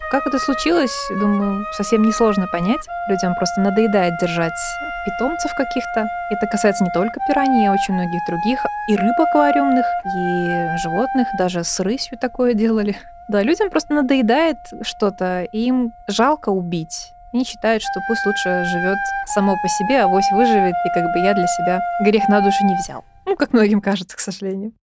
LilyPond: \new Staff \with { instrumentName = "flute" } { \time 4/4 \tempo 4 = 84 dis''4 cis''4 dis''2 | f''1~ | f''2 g''4 gis''4~ | gis''8 f''4. g''2 |
f''1~ | f''1~ | f''4 g''2 gis''4 | g''4 f''2 g''4 | }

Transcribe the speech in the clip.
Как это случилось, думаю, совсем несложно понять. Людям просто надоедает держать питомцев каких-то. Это касается не только пираний, а очень многих других. И рыб аквариумных, и животных. Даже с рысью такое делали. Да, людям просто надоедает что-то, и им жалко убить. Они считают, что пусть лучше живет само по себе, а вось выживет, и как бы я для себя грех на душу не взял. Ну, как многим кажется, к сожалению.